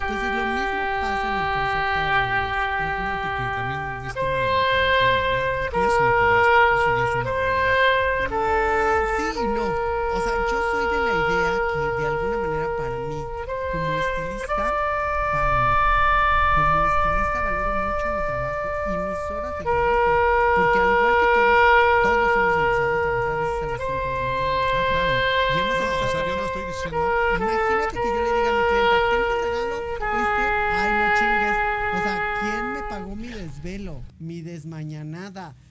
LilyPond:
\new Staff \with { instrumentName = "oboe" } { \time 4/4 \tempo 4 = 58 g'1 | c''4. ais'4. c''4 | a'4 ais'2.~ | ais'4 c''4 d''2~ |
d''2. ais'4~ | ais'2. c''4~ | c''2 ais'8 a'8 ais'4~ | ais'4 gis'2. | }